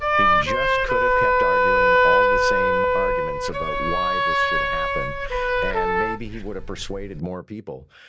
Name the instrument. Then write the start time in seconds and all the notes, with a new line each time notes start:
oboe
0.00 D5
0.46 C5
0.88 B4
3.53 C#5
5.30 B4
5.74 A4